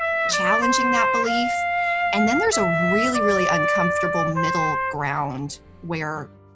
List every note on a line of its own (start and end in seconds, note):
0.00 0.31 E5
0.32 0.62 D5
0.62 1.24 C5
1.25 2.50 F5
2.51 3.13 E5
3.13 4.35 D5
4.35 4.97 C5